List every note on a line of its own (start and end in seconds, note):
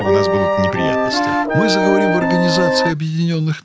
0.00 0.75 G3
0.00 1.12 G4
0.00 0.75 D5
0.00 0.72 A#5
0.74 1.10 C4
0.74 1.12 D#5
0.74 1.46 A5
1.10 1.46 D4
1.10 1.47 F4
1.10 1.45 F5
1.45 1.81 D#4
1.45 2.92 D#4
1.45 2.17 A#4
1.45 2.21 G5
1.81 2.17 D4
2.19 2.92 C4
2.19 2.92 C5
2.19 2.92 A5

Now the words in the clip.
у нас будут неприятности. Мы заговорим в Организации Объединенных